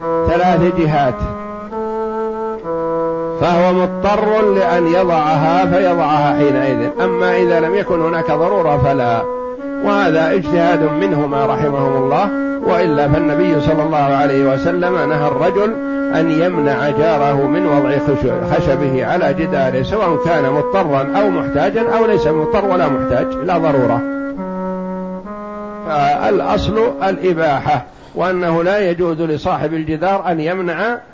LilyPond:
\new Staff \with { instrumentName = "bassoon" } { \time 4/4 \tempo 4 = 69 e8 fis8 gis4 a4 e4 | fis4 b4 cis'4 d'4 | ais4 b2 cis'4 | d'4 a8 b8 cis'8 a8 d'4 |
cis'4 b4 cis'4 a4 | d'4 f4 fis4 b4 | cis'4 ais4 c'4 cis'4 | fis4 gis4 cis2 | }